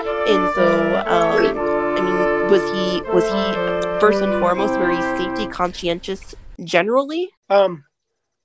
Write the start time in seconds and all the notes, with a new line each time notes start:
0.00 F4 A4 D5
0.26 D4
0.54 G3 A#4 E5
1.03 A3 A4 C#5
1.34 G4
1.53 D3 F4 A4 D5
3.03 A3 A4 C5 E5
3.28 G3
3.54 F3 D5
4.03 G3 G4 B4
4.28 F4
4.52 C3 E4 G4 C5